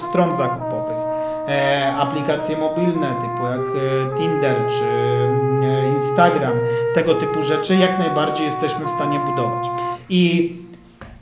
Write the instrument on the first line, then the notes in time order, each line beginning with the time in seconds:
trombone
0.00 F4
0.58 D#4
1.76 C#4
2.35 D#4
2.93 F4
3.52 G4
4.10 G#4
6.45 A#4
7.07 G#4
7.67 F#4
8.82 F4